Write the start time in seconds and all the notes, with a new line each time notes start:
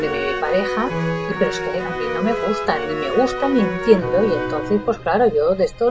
0.00 A#3 F#4 C#5 F#5
0.43 B3 B4 D#5
0.87 E3 G#4 C#5
1.33 F#3 F#4 A#4
1.78 B3 B4 D#5
2.01 A#3
2.22 G#3 G#4 E5
2.67 A#3 F#4 C#5 F#5
2.88 E5
3.11 B3 D#5
3.36 B4
3.56 F#3 C#5
3.78 A#4
3.87 E4
3.99 B2 D#4 F#4 B4